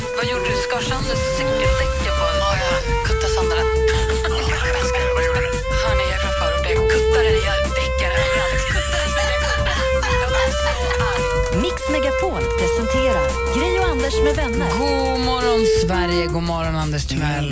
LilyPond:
\new Staff \with { instrumentName = "violin" } { \time 4/4 \tempo 4 = 117 b'2 c''2 | d''4 c''8 ais'8 a'2~ | a'4 b'2 c''4 | d''4 a'4. d''8 c''4~ |
c''4 d''2 c''8 b'8 | c''8 d''8 b'2 c''4 | ais'4 c''4 ais'4. a'8 | ais'2 a'4 f'4 | }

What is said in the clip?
Vad gjorde du? Skar sönder cykeldäcken på en Ja, jag kuttade sönder den. Vad gjorde du? Hörni, jag är från förorten. Jag kuttade den i däcken överallt. Jag kuttade den så mycket jag kunde. Jag var så arg. Mix Megapol presenterar Gri och Anders med vänner. God morgon, Sverige. God morgon, Anders Timell.